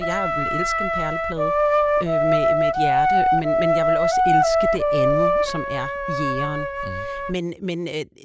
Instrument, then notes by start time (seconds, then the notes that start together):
flute
0.00 E5
1.36 D5
2.05 E5
2.73 F#5
3.42 E5
4.11 F#5
4.43 E5
4.78 D5
5.45 C#5